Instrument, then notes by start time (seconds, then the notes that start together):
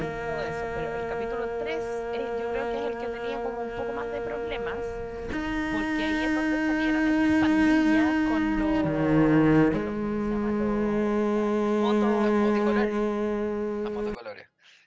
cello
0.00 A#3
5.32 D#4
8.84 D#3
9.73 G#3